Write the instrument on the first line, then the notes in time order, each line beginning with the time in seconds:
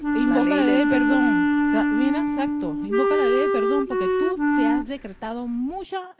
clarinet
0.00 D4
2.89 G4
3.86 F#4
4.35 D4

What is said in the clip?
Invoca la ley, de perdón. mira, exacto, invoca la ley de perdón porque tú te has decretado mucha